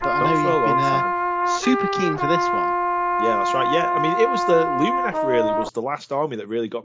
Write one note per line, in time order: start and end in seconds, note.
0.01 1.62 F4
1.62 2.16 G4
2.17 5.12 F4
5.12 5.66 D#4